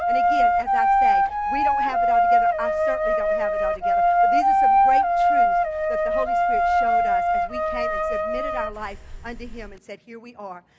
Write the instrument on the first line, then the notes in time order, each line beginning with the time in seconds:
flute
0.00 F5
0.65 G5
1.28 G#5
1.91 F5
2.52 D#5
3.80 F5
4.40 G5
5.02 F5
5.64 D#5
6.25 F5
7.49 D#5